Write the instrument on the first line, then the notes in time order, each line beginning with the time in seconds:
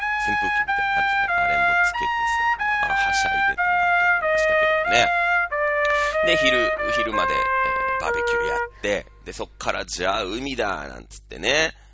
trumpet
0.00 G#5
0.67 G5
1.28 F5
1.93 A#5
2.58 G#5
2.89 G5
3.57 F5
4.21 D#5
4.84 F5
5.50 D5
6.12 D#5
6.77 D5
7.12 C5
8.05 A#4